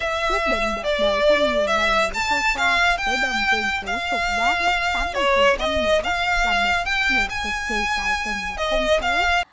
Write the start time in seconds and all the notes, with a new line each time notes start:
0.00 E5
0.83 D5
1.67 E5
2.14 A5
2.57 F5
2.97 G5
3.86 F5
5.14 C#5
5.59 D#5
6.03 F5
6.85 G5
7.29 G#5
8.57 D#5
9.02 F5